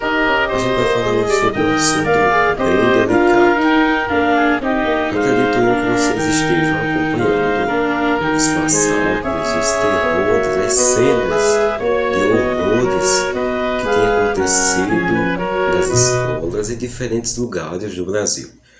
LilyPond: <<
  \new Staff \with { instrumentName = "clarinet" } { \time 4/4 \tempo 4 = 117 dis''2. g''4 | f''4 dis''4 f''4 g''4 | f''4 dis''4 f''2 | g''2 f''2 |
g''4 gis''4 e''2~ | e''4 dis''4 e''4 cis''4 | dis''4 cis''4 dis''4 f''4 | fis''4 gis''4 cis''4 dis''4 | }
  \new Staff \with { instrumentName = "oboe" } { \time 4/4 ais'4 c''4. d''8 dis''4 | d''4 c''4 ais'2~ | ais'8 gis'8 g'4 c''4 ais'4~ | ais'2 c''4 ais'4~ |
ais'4 c''4 cis''2~ | cis''4 b'2 cis''4~ | cis''8 b'8 ais'4 b'2 | ais'4 gis'8 b'8 ais'4 b'4 | }
  \new Staff \with { instrumentName = "viola" } { \time 4/4 g'2 gis'4 ais'4~ | ais'8 gis'8 g'4 f'4 dis'4 | d'4 dis'2 d'4 | dis'2. d'4 |
dis'2 gis'2 | fis'2 gis'4 fis'4~ | fis'2. gis'4 | cis'2 fis'2 | }
  \new Staff \with { instrumentName = "tuba" } { \time 4/4 dis'8 cis'8 c'8 ais8 gis8 g8 dis4 | ais4 c'4 d'4 dis'4 | ais4 c'8 ais8 gis4 ais4 | dis2 gis4 ais4 |
dis4 gis4 cis'4. b8 | ais4 b8 ais8 gis4 ais4 | b4 fis4 b4 gis4 | fis4 f4 fis4 b,4 | }
>>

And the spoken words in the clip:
a gente vai falar hoje sobre um assunto bem delicado. Acredito eu que vocês estejam acompanhando né, os massacres, os terrores, as cenas de horrores que têm acontecido nas escolas em diferentes lugares do Brasil.